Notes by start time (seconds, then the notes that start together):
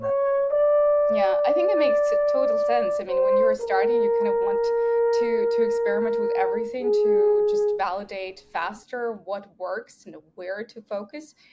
0.00 C#5
0.50 D5
3.07 C5
3.59 A#4
6.80 G#4